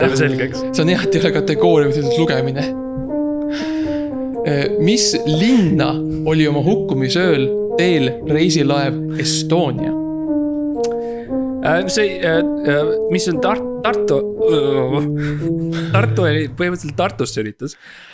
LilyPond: \new Staff \with { instrumentName = "tuba" } { \time 4/4 \tempo 4 = 117 c4 c'4 g4 a4 | ais4 c'4 d'4 dis'8 d'8 | c'8 ais8 gis4 ais4 dis4~ | dis4 g4 gis4 ais4 |
dis2. dis'4 | d'4 ais4 c'4 cis'4 | d'4 a4 b4 gis4 | a4 d4 e4 a,4 | }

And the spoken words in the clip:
teeme selgeks. see on hea, et ei ole kategooria, mis ütleb lugemine. mis linna oli oma hukkumisööl teel reisilaev Estonia? Äh, see, mis on Tar-, Tartu, Tartu oli, põhimõtteliselt Tartusse üritas,